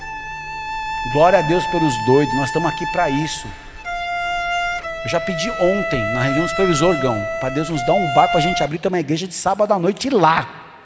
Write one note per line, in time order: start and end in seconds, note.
0.00 3.84 A5
3.84 4.81 F5
4.82 7.72 E5
7.73 8.68 F5